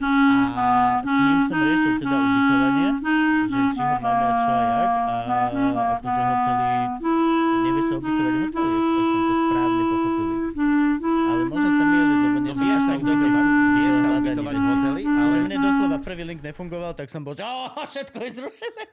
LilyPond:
\new Staff \with { instrumentName = "clarinet" } { \time 4/4 \tempo 4 = 120 cis'4 b4 cis'4 dis'4 | cis'2 dis'4 cis'8 b8 | ais2~ ais8 b8 cis'8 ais8 | b2 e'2 |
dis'4 e'2.~ | e'4 d'4 e'4 d'4~ | d'4 cis'4 d'2~ | d'4 cis'4 d'4 cis'4 | }